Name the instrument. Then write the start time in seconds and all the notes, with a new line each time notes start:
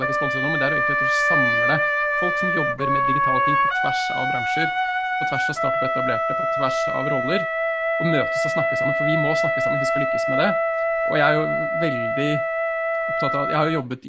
trumpet
0.01 D5
2.78 C#5
3.70 F#5
5.56 E5